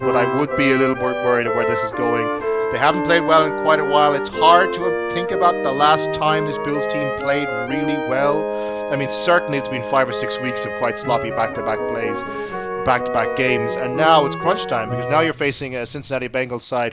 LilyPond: <<
  \new Staff \with { instrumentName = "trumpet" } { \time 4/4 \tempo 4 = 125 c''4 e''4 g''4 e''4 | d''4 c''2 ais'4~ | ais'4 c''4 d''4 dis''4~ | dis''4 c''8 cis''8 dis''4 f''4 |
g''4 gis''2.~ | gis''4 dis''2 e''8 dis''8 | cis''2. dis''4~ | dis''4 cis''2 dis''4 | }
  \new Staff \with { instrumentName = "horn" } { \time 4/4 g'4 c''4 d''4 c''4 | a'2. g'4~ | g'4 f'2 dis'4 | g'4 gis'8 ais'8 c''4 cis''8 c''8 |
ais'4 c''2.~ | c''2. cis''4 | gis'4 fis'8 gis'8 ais'4 b'4~ | b'2 ais'4 b'4 | }
  \new Staff \with { instrumentName = "trombone" } { \time 4/4 e'4 g'2 a'4 | f'4 e'4 d'2~ | d'4 c'4 ais2 | dis'2 gis'2 |
dis'1~ | dis'4 gis'2~ gis'8 fis'8 | e'8 dis'8 cis'4 fis'2 | gis'2 fis'2 | }
  \new Staff \with { instrumentName = "tuba" } { \time 4/4 c4 c'4 b4 a4 | d'4 a4 d'4 g4~ | g4 a4 ais4 g4 | dis4 gis2 cis'4 |
dis'4 gis2.~ | gis2. cis4 | cis'8 b8 ais8 gis8 fis4 b8 ais8 | gis8 fis8 e4 fis4 b,4 | }
>>